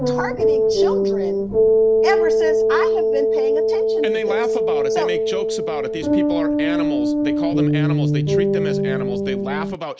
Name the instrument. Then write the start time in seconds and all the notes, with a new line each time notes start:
tuba
0.00 B3
0.38 A3
0.74 G3
1.52 A3
6.02 D4
7.51 D3
8.26 G3